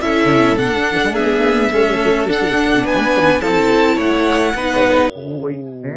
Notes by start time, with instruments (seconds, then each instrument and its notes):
0.00 cello C#4, viola E4, violin A4 E5
0.56 cello D4, viola D4, violin F#5
1.12 viola B3, violin G#4 E5
1.72 viola A3, cello C#4, violin A4
2.27 cello D4, viola D4, violin F#5
2.83 cello B3, violin B4 G#5
3.41 cello C4, viola E4, violin A4 A5
3.94 cello A3, violin C#5 F#5
4.54 cello B3, viola D#4, violin B4